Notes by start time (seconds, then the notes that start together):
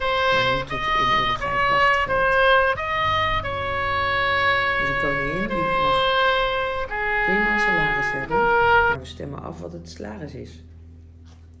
0.00 C5
0.69 D#5
1.39 C#5
2.08 C5
2.76 D#5
3.43 C#5
5.49 C5
6.89 G#4
8.29 A#4